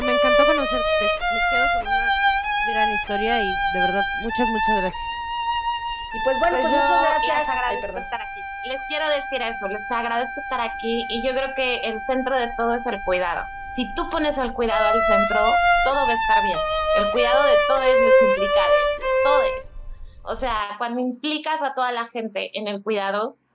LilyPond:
\new Staff \with { instrumentName = "violin" } { \time 4/4 \tempo 4 = 98 d''4 dis''4 f''4 g''4 | gis''4 g''2 a''4 | ais''2 a''2~ | a''4 g''2.~ |
g''1~ | g''1 | e''4 f''4 a''4 dis''4 | d''4 c''4 d''4 c''4 | }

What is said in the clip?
Me encantó conocerte. Me quedo con una gran historia y de verdad, muchas, muchas gracias. Y pues bueno, pues, yo muchas gracias. Les agradezco Ay, estar aquí. Les quiero decir eso, les agradezco estar aquí y yo creo que el centro de todo es el cuidado. Si tú pones el cuidado al centro, todo va a estar bien. El cuidado de todos los implicades, todos. O sea, cuando implicas a toda la gente en el cuidado,